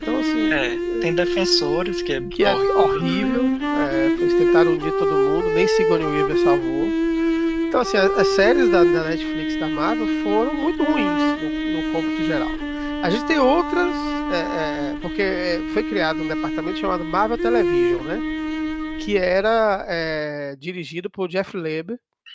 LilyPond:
\new Staff \with { instrumentName = "viola" } { \time 4/4 \tempo 4 = 100 dis'4 f'2. | g'4 c'4 d'8 e'8 f'4 | g'4 a'4 g'8 f'8 e'4~ | e'4 g'4 f'4 dis'4~ |
dis'2 d'4 dis'4~ | dis'4 d'2.~ | d'4 dis'2.~ | dis'4 f'4 dis'2 | }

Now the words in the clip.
Então, assim. É, tem defensores que é, que é horrível. É, eles tentaram unir todo mundo, nem Sigourney Weaver salvou. Então, assim, as, séries da, da, Netflix, da Marvel, foram muito ruins no, no cômputo geral. A gente tem outras, é, é, porque é, foi criado um departamento chamado Marvel Television, né? Que era é, dirigido por Jeff Leb,